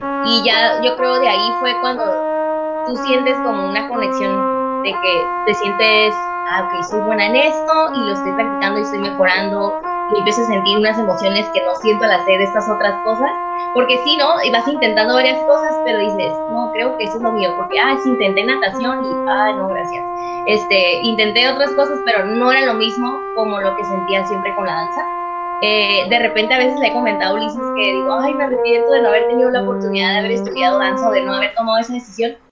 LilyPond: \new Staff \with { instrumentName = "trombone" } { \time 4/4 \tempo 4 = 61 cis'8 dis'8 f'4 dis'4 cis'4 | c'4 f'2 dis'4 | cis'4. dis'8 f'4 e'4 | f'2. dis'4~ |
dis'4. f'8 g'4 c'4 | f'2 g'2 | f'2~ f'8 dis'8 d'4 | c'4 ais4 g4 c'4 | }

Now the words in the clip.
Y ya yo creo de ahí fue cuando tú sientes como una conexión de que te sientes, ah, ok, soy buena en esto y lo estoy practicando y estoy mejorando y empiezo a sentir unas emociones que no siento al hacer estas otras cosas. Porque sí, ¿no? Y vas intentando varias cosas, pero dices, no, creo que eso es lo mío, porque, ah, sí, intenté natación y, ah, no, gracias. Este, intenté otras cosas, pero no era lo mismo como lo que sentía siempre con la danza. Eh, de repente a veces le he comentado a Ulises que digo, ay, me arrepiento de no haber tenido la oportunidad de haber estudiado danza o de no haber tomado esa decisión.